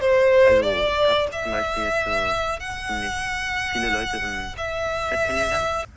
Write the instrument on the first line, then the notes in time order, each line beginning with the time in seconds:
violin
0.00 C5
0.62 D5
1.32 E5
2.59 F#5
4.57 E5